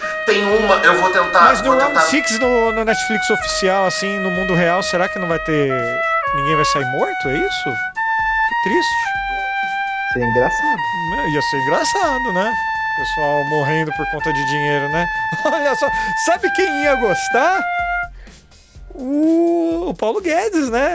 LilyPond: \new Staff \with { instrumentName = "trumpet" } { \time 4/4 \tempo 4 = 106 dis''2. e''4~ | e''4 fis''4 dis''2~ | dis''2 e''4 cis''4 | fis''2 a''4 ais''4 |
g''2 a''4 ais''4~ | ais''2 a''2~ | a''8 g''8 a''2.~ | a''4 g''2 f''4 | }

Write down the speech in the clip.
tem uma eu vou tentar Mas no Round tentar 6 no, no Netflix oficial, assim, no mundo real, será que não vai ter. Ninguém vai sair morto? É isso? Que triste. Seria engraçado. Ia ser engraçado, né? Pessoal morrendo por conta de dinheiro, né? Olha só, sabe quem ia gostar? O, Paulo Guedes, né?